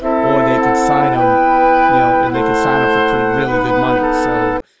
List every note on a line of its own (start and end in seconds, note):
0.00 1.15 C4
0.00 3.45 E4
0.00 1.18 A4
0.00 0.58 E5
0.59 1.15 F#5
1.15 2.32 B3
1.15 2.33 B4
1.15 2.29 G5
2.29 3.48 A3
2.29 3.46 C5
2.29 4.59 F#5
3.45 4.60 B3
3.45 4.60 D#4
3.45 4.01 B4
4.01 4.59 A4